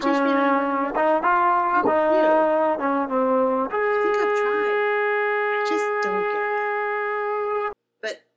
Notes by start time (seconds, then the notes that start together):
0.01 C#4
0.95 D#4
1.22 F4
1.86 D#4
2.78 C#4
3.08 C4
3.70 G#4